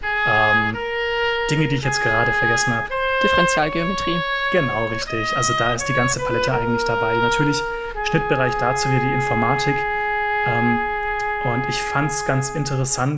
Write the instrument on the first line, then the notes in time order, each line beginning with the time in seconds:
oboe
0.02 G#4
0.73 A#4
1.82 G#4
2.89 C5
3.60 C#5
5.06 D#5
5.78 C#5
6.17 B4
6.51 A#4
7.94 G#4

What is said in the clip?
ähm, Dinge, die ich jetzt gerade vergessen habe. Differentialgeometrie. Genau, richtig. Also da ist die ganze Palette eigentlich dabei. Natürlich Schnittbereich dazu wieder die Informatik. Ähm, und ich fand es ganz interessant.